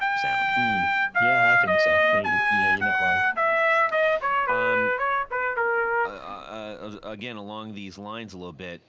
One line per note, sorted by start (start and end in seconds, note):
0.00 1.11 G5
1.14 1.66 F5
1.66 2.22 D#5
2.23 2.79 G#5
2.80 3.35 F#5
3.36 3.91 E5
3.91 4.19 D#5
4.21 4.46 C#5
4.46 4.98 B4
4.98 5.26 C#5
5.30 5.56 B4
5.56 6.11 A#4